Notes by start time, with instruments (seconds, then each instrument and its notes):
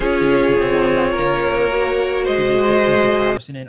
0.00 cello C#4, viola F4, violin G#4 C#5
0.59 cello C4
1.11 cello A#3, violin A#4
1.70 viola F#4
2.24 cello G#3, violin C5 D#5